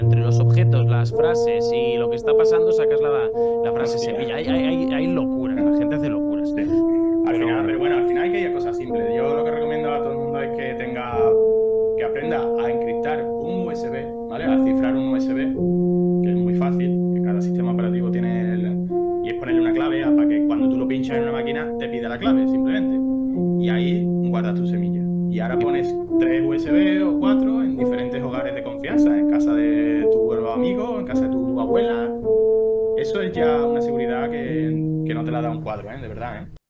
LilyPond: \new Staff \with { instrumentName = "tuba" } { \time 4/4 \tempo 4 = 54 ais,4 ais4 a4 ais4 | c'4 d'4 e'4 f'4 | ais2 a4 ais4~ | ais4 c'4 f2~ |
f4 f'8 e'8 d'8 c'8 ais4 | c'4 f2 f'8 e'8 | d'8 c'8 b8 cis'8 d'4 a8 b8 | c'8 ais8 a4 ais4 dis4 | }